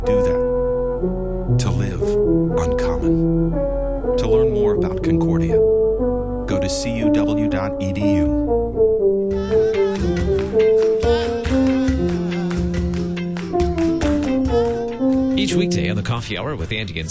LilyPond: \new Staff \with { instrumentName = "tuba" } { \time 4/4 \tempo 4 = 120 b2 fis4 b,4 | gis8 e8 b4 e4 cis'4 | b8 a8 gis8 fis8 e4 a4 | b4 cis'4 d'4 cis'4 |
d'4 ais8 a8 g4 a8 g8 | f8 g8 a4 ais4 c'4 | f2. f'8 e'8 | d'8 c'8 ais4 c'4 f4 | }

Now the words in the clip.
do that, to live uncommon. To learn more about Concordia, go to cuw.edu. Each weekday on the Coffee Hour with Andy and